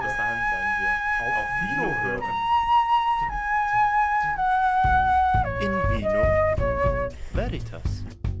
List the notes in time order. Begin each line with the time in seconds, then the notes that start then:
0.00 G#5
2.19 A#5
3.28 G#5
4.35 F#5
5.43 C#5
6.01 D#5
6.58 C#5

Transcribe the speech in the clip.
bis dahin sagen wir auf, auf Vino, Vino hören. hören. In Vino Veritas,